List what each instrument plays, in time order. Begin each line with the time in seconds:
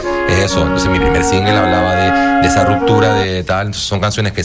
0.00 bassoon C#3, clarinet F4, oboe G#4, flute C#5
0.48 bassoon F#3, clarinet C#4, oboe A#4
0.96 bassoon A#3, flute F#5
1.42 bassoon C4, clarinet D#4, oboe G#4
1.86 bassoon C#4, clarinet C#4, flute F5
2.57 bassoon C4
2.79 bassoon A#3, oboe A#4, flute F#5